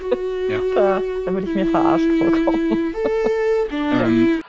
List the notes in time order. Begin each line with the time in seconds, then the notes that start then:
0.00 F#4
1.45 E4
2.94 A4
3.70 D4
4.03 E4